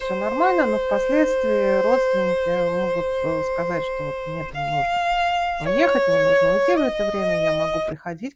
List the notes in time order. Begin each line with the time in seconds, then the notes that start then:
0.00 C5
4.53 F5
5.65 C#5
6.76 D#5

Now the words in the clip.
все нормально, но впоследствии родственники могут э, сказать, что вот мне там нужно ехать, мне нужно уйти в это время, я могу приходить,